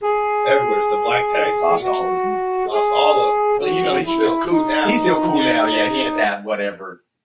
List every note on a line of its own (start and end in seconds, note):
0.01 1.79 G#4
1.79 2.69 F#4
2.70 3.59 G#4
3.59 4.02 F#4
4.02 4.47 E4
4.47 6.26 D#4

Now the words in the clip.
Everywhere. It's the black tax. lost man. all his money. Lost all of it. But you know, he's still cool now. He's still cool now. Yeah, he had that whatever